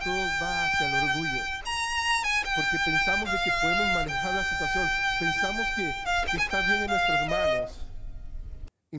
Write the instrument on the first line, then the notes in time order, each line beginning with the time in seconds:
violin
0.00 G5
1.65 A#5
2.23 G#5
2.44 G5
3.25 F5
4.08 G5
6.05 F5
6.27 G5
6.38 G#5
6.50 G5
6.87 F5
7.28 D#5